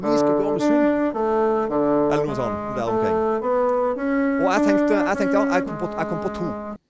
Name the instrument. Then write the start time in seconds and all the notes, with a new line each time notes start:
bassoon
0.02 D3
0.58 D4
1.13 A3
1.68 D3
2.26 G#3
2.86 A3
3.40 B3
3.95 C#4
4.54 D4
5.13 C#4
5.65 G#3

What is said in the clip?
lige skal gjøre med sunn. Eller noe sånt om det er omkring. Og jeg tenkte, jeg tenkte ja, jeg kom, på, jeg kom, på, to